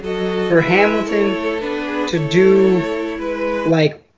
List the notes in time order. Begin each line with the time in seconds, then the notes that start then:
0.00 F#3 F#4 A4 D#5
0.55 G#3 E4 B4 E5
1.04 A4 C#5
1.11 A3
1.60 B3 D4 B4
1.86 G#4
2.11 A3 E4 A4 C#5
3.18 G#3 B4